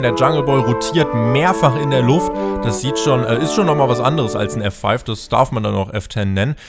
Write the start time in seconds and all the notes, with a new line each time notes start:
0.00 E3 E4 G#4 B4
0.44 A3 A4 C5
0.95 B3 D4 D5
1.19 G#4
1.41 A3 E4 A4 C#5
1.86 F#3 A4
2.11 D4
2.31 G3 G4 B4
2.60 F#4
2.80 A3 E4 C#5
3.27 D3 F#4 D5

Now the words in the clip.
Der Jungle Boy rotiert mehrfach in der Luft. Das sieht schon, äh, ist schon nochmal was anderes als ein F5. Das darf man dann auch F10 nennen.